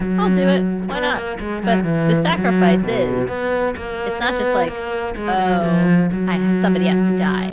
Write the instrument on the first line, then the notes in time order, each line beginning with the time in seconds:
cello
0.00 F#3
0.93 B3
1.14 A#3
1.40 G#3
1.63 F#3
1.83 E3
2.37 F#3
2.82 B2
3.27 B3
3.76 A#3
4.23 B3
4.68 A#3
5.16 G#3
5.37 F#3
5.63 F3
6.11 F#3